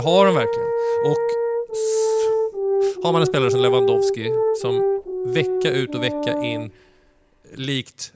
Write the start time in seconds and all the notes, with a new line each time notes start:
0.00 A#4
1.69 A4
2.52 G4
2.95 F#4
3.33 G4
4.20 A4
4.59 G4
5.06 F#4
5.86 D4